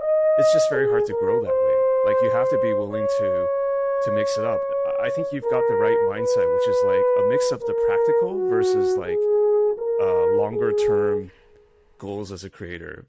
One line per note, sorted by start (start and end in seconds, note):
0.00 0.72 D#5
0.72 1.08 G#4
1.09 1.45 A#4
1.45 2.89 C5
2.89 5.42 C#5
5.42 6.14 A#4
6.15 7.60 B4
7.60 8.30 A#4
8.30 9.02 F#4
9.04 9.77 G#4
9.77 10.49 A#4
10.51 11.23 G#4